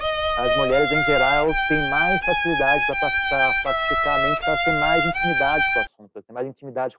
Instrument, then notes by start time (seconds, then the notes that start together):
violin
0.00 D#5
0.72 F5
1.48 G5
2.21 G#5
2.92 G5
3.66 E5
4.41 F5
5.13 G5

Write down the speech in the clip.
as mulheres, em geral, têm mais facilidade para pacificar a mente, porque elas têm mais intimidade com o assunto, elas têm mais intimidade